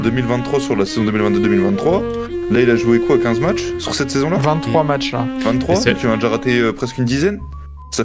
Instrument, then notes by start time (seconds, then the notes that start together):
viola
0.00 C#4
0.86 D#4
1.16 F4
1.73 A#3
2.28 F4
3.82 D#4
3.99 C#4
5.13 C4
5.66 C#4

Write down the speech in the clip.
Mm. 2023, sur la saison 2022-2023, là, il a joué quoi 15 matchs sur cette saison-là? 23 matchs, là. 23 Mais c'est- Tu en as déjà raté euh, presque une dizaine Ça